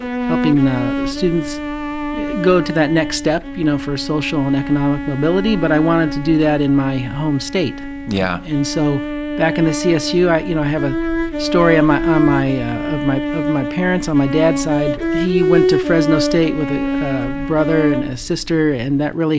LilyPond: \new Staff \with { instrumentName = "viola" } { \time 4/4 \tempo 4 = 106 b4 cis'4 d'2~ | d'2 cis'2~ | cis'1~ | cis'2. d'4~ |
d'2. e'4 | d'4 e'4 d'2~ | d'4 cis'4 d'8 e'8 fis'4 | d'4 cis'2 d'4 | }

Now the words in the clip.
helping uh, students go to that next step, you know, for social and economic mobility. But I wanted to do that in my home state. Yeah. And so back in the CSU, I you know I have a story on my on my uh, of my of my parents on my dad's side. He went to Fresno State with a uh, brother and a sister, and that really